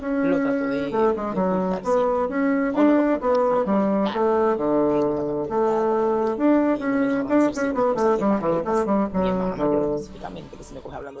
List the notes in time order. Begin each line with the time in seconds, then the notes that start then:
0.00 C#4
0.91 A3
1.15 G#3
1.34 F#3
1.83 B3
2.28 C#4
2.74 D4
3.20 B3
3.65 G3
4.13 A3
4.57 D3
5.49 A3
6.37 D4
6.79 C#4
7.28 D4
7.55 C#4
7.74 B3
7.94 A3
8.19 G3
8.40 E3
8.64 A3
8.85 G3
9.13 F#3
9.56 D3